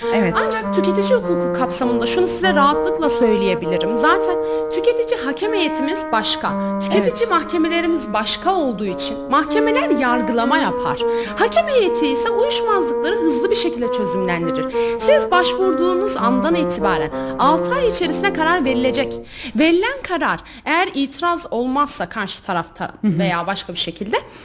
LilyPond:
\new Staff \with { instrumentName = "bassoon" } { \time 4/4 \tempo 4 = 100 ais8 a8 g4 f4 ais,4 | g8 dis8 ais4 dis2~ | dis4 dis'4.~ dis'16 g4 gis16~ | gis2~ gis8. cis4 d'16~ |
d'8. dis'8 cis'8 b8 ais8 gis4 ais16~ | ais2. b4 | c'8 ais8 a8 b8 c'4 g8 f8 | dis8 c8 f4 f,4 ais,4 | }